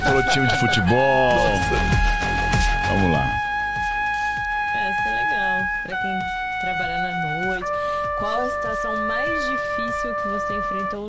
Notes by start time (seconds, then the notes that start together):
0.00 F#5
0.85 G#5
5.91 F#5
7.61 D5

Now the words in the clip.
falou de time de futebol. Vamos lá. Essa é legal. Pra quem trabalha na noite. Qual a situação mais difícil que você enfrentou